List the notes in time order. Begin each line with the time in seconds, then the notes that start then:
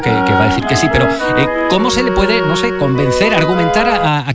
0.00 F#3 C#4 A#4 F#5
0.59 G#3 B3 G#4 E5
0.88 A#3 C#4
1.17 B3 D#4 F#4 D#5
1.45 E4 G#4
1.74 F#3 F#4 A#4 C#5
2.92 B3 B4 D#5
3.52 G#3 G#4 F5